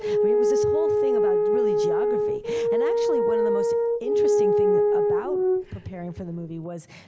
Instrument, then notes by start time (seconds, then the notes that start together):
horn
0.00 G#4
2.43 A#4
4.02 G#4
5.24 F#4